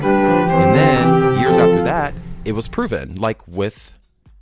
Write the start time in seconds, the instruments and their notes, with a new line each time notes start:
0.00 double bass G3, clarinet D4, flute G4, violin B4
0.26 double bass F3
0.48 double bass E3, clarinet C4, violin C5
0.72 double bass D3
0.98 double bass E3, violin G4
1.22 double bass C3
1.44 double bass F3, violin A4
1.68 flute F4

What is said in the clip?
and then years after that, it was proven like with